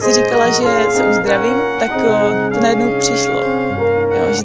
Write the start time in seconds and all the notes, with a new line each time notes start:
0.00 G#3 G#4 C5 D#5
0.31 F#4 A#4
0.62 C#4 F4 G#4 F5
0.92 C4 D#4
1.22 A#3 C#4 A#4 F#5
1.89 C4 D#4 G#4
2.50 C#4 F5
3.43 C4
3.77 A#3 A#4
4.10 F#5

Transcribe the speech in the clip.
si říkala, že se uzdravím, tak to najednou přišlo. Jo, že